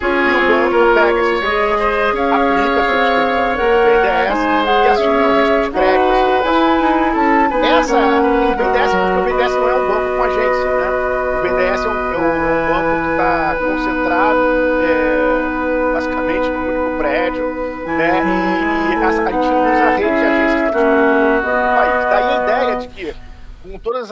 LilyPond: <<
  \new Staff \with { instrumentName = "flute" } { \time 4/4 \tempo 4 = 84 cis''2 dis''4 f''4~ | f''4 fis''4 gis''8 fis''8 e''4 | fis''4 gis''4 a''8 gis''8 fis''4~ | fis''4 dis''2.~ |
dis''4 gis''2 fis''4~ | fis''1~ | fis''4 gis''2 fis''4 | e''2 dis''2 | }
  \new Staff \with { instrumentName = "oboe" } { \time 4/4 gis'4 ais'8 cis''4 c''8 cis''4~ | cis''2 c''4 cis''4 | b'2 a'8 b'8 cis''8 b'8 | ais'4 b'2.~ |
b'1~ | b'1~ | b'2.~ b'8 a'8 | gis'4 fis'2. | }
  \new Staff \with { instrumentName = "clarinet" } { \time 4/4 f'2 gis'2~ | gis'4 ais'4 dis'8 gis'4. | fis'4 e'4. dis'8 cis'4 | fis'1~ |
fis'4 e'2 dis'4~ | dis'1~ | dis'4 e'2 dis'4 | e'4 cis'4 b2 | }
  \new Staff \with { instrumentName = "bassoon" } { \time 4/4 cis'8 c'8 ais4 gis4 cis'4 | c'4 ais4 gis4 cis'4 | dis'4 e'8 dis'8 cis'8 b8 ais4 | gis8 fis8 b2. |
b,4 e2 b4~ | b1~ | b4 e8 fis8 gis8 a8 b4 | cis'4 ais4 b2 | }
>>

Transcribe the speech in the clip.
e o banco pega esses recursos aplica sob supervisão do, do, BNDES e assume o risco de crédito dessas operações. Essa e o BNDES, porque o BNDES não é um banco com agência, né? O BNDES é um, é um, é um banco que está concentrado é, basicamente num único prédio, né? E, e a, a, gente usa a rede de agências que estão disponíveis no, no, no, país. Daí a ideia de que, com todas